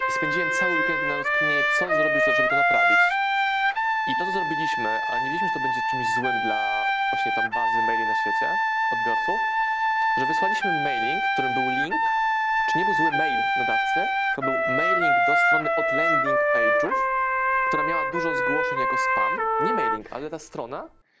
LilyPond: \new Staff \with { instrumentName = "trumpet" } { \time 4/4 \tempo 4 = 96 c''2 d''4 dis''4 | f''4 g''4 a''2~ | a''2 g''2 | a''1~ |
a''4 g''2 a''4~ | a''4 g''2 e''4 | f''4 e''4 d''4 c''4~ | c''4 b'4 c''4 a'4 | }